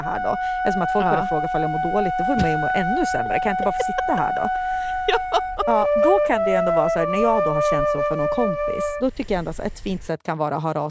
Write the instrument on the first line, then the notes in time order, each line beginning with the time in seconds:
flute
0.00 F#5
5.59 D5
6.29 E5
6.97 D5